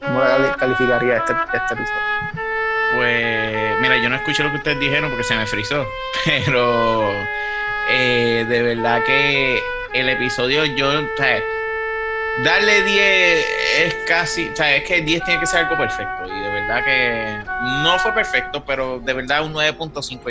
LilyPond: \new Staff \with { instrumentName = "oboe" } { \time 4/4 \tempo 4 = 103 cis'4 fis'4 e'8 fis'8 gis'4 | a'4. gis'8 a'4 gis'4 | b'2 c''4 b'4 | gis'2. a'4 |
b'4 gis'4 a'2~ | a'1~ | a'2 fis'2 | gis'2 fis'2 | }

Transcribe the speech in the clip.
¿cómo la cali- calificaría este, este episodio? Pues, mira, yo no escuché lo que ustedes dijeron porque se me frizó, pero eh, de verdad que el episodio, yo, o sea, darle 10 es casi, o sea, es que 10 tiene que ser algo perfecto y de verdad que no fue perfecto, pero de verdad un 9.5